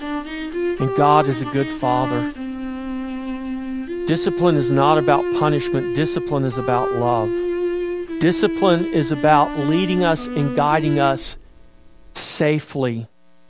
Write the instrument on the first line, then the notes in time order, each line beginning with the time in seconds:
viola
0.00 D4
0.24 D#4
0.52 F4
0.77 G4
1.29 D#4
1.43 D4
1.53 D#4
1.80 D4
2.35 C4
3.87 F4
6.51 G4
7.02 F4
8.08 E4
9.12 D4
10.16 B3
10.69 E4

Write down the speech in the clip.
And God is a good father. Discipline is not about punishment, discipline is about love. Discipline is about leading us and guiding us safely